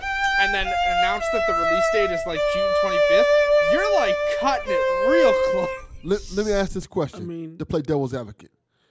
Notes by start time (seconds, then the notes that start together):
0.00 G5
0.64 F5
1.20 E5
2.34 D5
4.65 C5